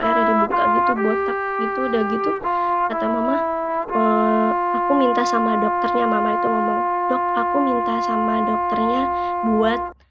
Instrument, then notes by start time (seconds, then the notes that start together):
trombone
0.01 E4
0.51 F4
0.96 G4
2.43 F4
2.91 E4
3.89 F4